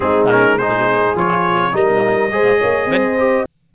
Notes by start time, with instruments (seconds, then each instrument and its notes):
0.00 tuba G#3, trombone C4, horn D#4, trumpet G#4
0.29 trombone C#4, trumpet A#4
0.57 trombone D#4, horn G#4, trumpet C5
1.14 tuba F3, trombone F4, trumpet C#5
1.72 tuba G3, trombone D#4, horn A#4, trumpet D#5
2.31 tuba G#3, trombone G#4, horn C5
2.59 tuba A#3, horn C#5
2.85 tuba C4, horn C5
3.18 trombone G4